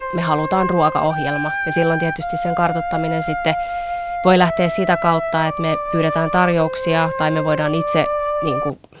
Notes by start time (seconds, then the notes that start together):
0.00 C5
1.09 G5
2.19 F5
4.36 E5
5.44 D5
6.56 C5
7.62 D5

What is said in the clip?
me halutaan ruokaohjelma. Ja silloin tietysti sen kartottaminen sitten voi lähteä sitä kautta, että me pyydetään tarjouksia tai me voidaan itse niin kuin